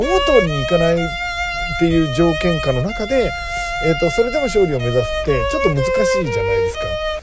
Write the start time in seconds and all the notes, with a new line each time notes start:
0.02 C#5
0.47 D#5
0.96 F5
1.90 D#5
2.88 F5
4.78 D#5
5.27 C#5
5.76 C5
6.24 A#4
6.74 D#5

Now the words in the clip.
思う通りにいかないっていう条件下の中で、えっ、ー、と、それでも勝利を目指すってちょっと難しいじゃないですか。